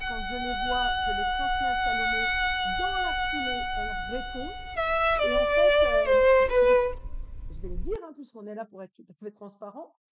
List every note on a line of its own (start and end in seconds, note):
0.00 4.75 F#5
4.75 5.18 E5
5.18 6.05 D5
6.05 6.48 C5
6.49 6.93 B4